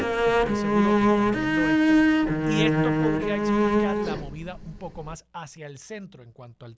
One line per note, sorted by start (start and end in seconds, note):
0.00 0.46 A#3
0.47 1.33 G#3
1.33 2.25 D#4
2.29 3.20 D#3
3.20 4.12 G#3